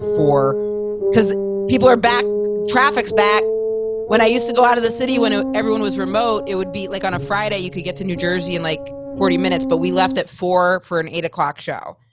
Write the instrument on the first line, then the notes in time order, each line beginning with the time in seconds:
tuba
0.00 G#3
0.99 G3
2.04 G#3
3.09 A3
4.07 A#3
5.08 C4
6.10 C#4
7.12 C#3
8.14 C#4
9.17 C4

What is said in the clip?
four because people are back traffic's back when I used to go out of the city when it, everyone was remote, it would be like on a Friday, you could get to New Jersey in like 40 minutes, but we left at four for an eight o'clock show.